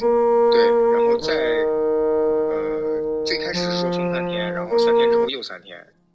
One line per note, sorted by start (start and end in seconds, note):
0.00 1.18 A#3
1.21 3.52 D#3
3.52 4.68 F3
4.68 5.27 A#3